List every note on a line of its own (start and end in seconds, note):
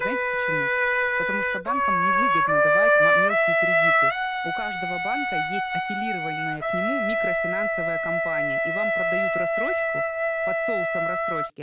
0.00 1.63 B4
1.65 2.47 C#5
2.47 3.29 D5
3.29 4.11 E5
4.11 6.57 F#5
6.61 11.50 E5